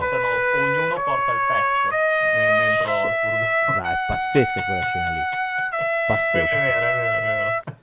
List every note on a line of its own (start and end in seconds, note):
0.00 0.95 B4
0.96 1.90 C#5
1.90 2.86 D#5
2.87 3.82 E5
3.84 5.71 F#5
5.71 7.62 E5